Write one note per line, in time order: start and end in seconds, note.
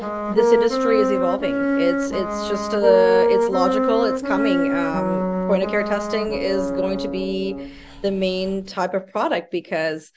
0.00 0.35 G#3
0.35 0.69 A#3
0.69 1.39 C4
1.40 2.09 C#4
2.11 2.81 G#3
2.81 3.50 A#3
3.50 4.20 C4
4.21 4.91 C#4
4.92 5.60 F#3
5.60 6.27 G#3
6.27 7.67 C#3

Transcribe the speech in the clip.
this industry is evolving. It's it's just a it's logical. It's coming. Um point of care testing is going to be the main type of product because